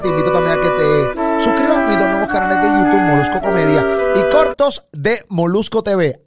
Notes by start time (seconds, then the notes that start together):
0.00 B3 F#4 B4 D5
1.13 C#4 E4 A4 E5
1.73 G4
2.27 D4 F#4 F#5
2.83 G#4
3.40 C#4 G4 A#4 E5
3.97 B3 B4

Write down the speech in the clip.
Te invito también a que te suscribas a mis dos nuevos canales de YouTube, Molusco Comedia y Cortos de Molusco TV.